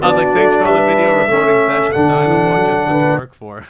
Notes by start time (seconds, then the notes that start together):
0.00 B3 D4 F#4 D5
0.34 A3
0.64 G3 B4 E5
1.27 A3 C#4 A4
1.92 D3 D4 F#5
2.25 E3
2.56 F#3
2.88 D3 B4